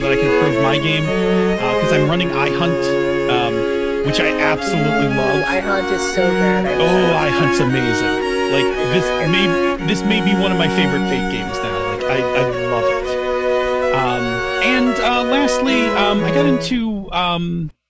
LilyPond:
<<
  \new Staff \with { instrumentName = "violin" } { \time 4/4 \tempo 4 = 115 cis''2 dis''2 | cis''2.~ cis''8. dis''16~ | dis''8. f''4 gis''4 fis''4~ fis''16~ | fis''8. gis''2 fis''4 ais''16~ |
ais''8. gis''2 fis''4~ fis''16~ | fis''2. dis''4 | cis''4 dis''4. e''8 fis''4~ | fis''8 e''8 dis''4 e''4 cis''4 | }
  \new Staff \with { instrumentName = "violin" } { \time 4/4 gis'4 cis''2 c''4 | gis'1~ | gis'2~ gis'8. fis'4 ais'16~ | ais'8. dis''4 cis''8. b'16 ais'4~ ais'16~ |
ais'8. dis''4 cis''4 ais'4~ ais'16~ | ais'2 cis''4 b'4 | cis''4 b'2 cis''4~ | cis''4 b'2. | }
  \new Staff \with { instrumentName = "viola" } { \time 4/4 e'2 a'4 gis'8 fis'8 | f'2.~ f'8. dis'16~ | dis'8. cis'2. fis'16~ | fis'4.~ fis'16 f'4 fis'4~ fis'16~ |
fis'4.~ fis'16 f'4 cis'4~ cis'16~ | cis'2 fis'2~ | fis'1~ | fis'2 e'8 fis'8 gis'4 | }
  \new Staff \with { instrumentName = "cello" } { \time 4/4 cis'8 b8 a8 gis8 fis4 gis4 | cis2~ cis8. cis'4 c'16~ | c'8. cis'2 ais4 fis16~ | fis8. b4 cis'4 dis'4 cis'16~ |
cis'8. b4 cis'4 fis4~ fis16~ | fis2 ais4 b4 | ais4 b2 ais4~ | ais4 b4 gis4 e4 | }
>>